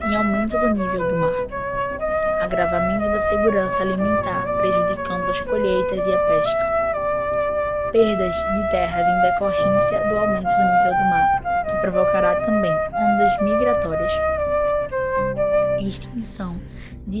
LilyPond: \new Staff \with { instrumentName = "flute" } { \time 4/4 \tempo 4 = 121 e''4 dis''8 cis''8 b'4 cis''4 | dis''4 e''4 dis''4 cis''4 | d''8 cis''8 d''4 cis''4 b'4 | d''4 e''4 d''2 |
e''2 f''4 d''4 | dis''4 f''4 g''4 f''8 dis''8 | d''4 dis''4 f''4 d''4 | dis''4 d''4 c''4 d''4 | }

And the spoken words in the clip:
e aumento do nível do mar agravamento da segurança alimentar, prejudicando as colheitas e a pesca, perdas de terras em decorrência do aumento do nível do mar, que provocará também ondas migratórias, extinção de